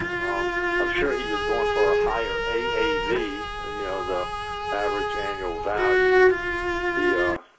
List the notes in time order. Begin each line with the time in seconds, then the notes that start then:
0.00 F4
1.05 G#4
2.09 A#4
3.16 G#4
5.78 F#4
6.30 F4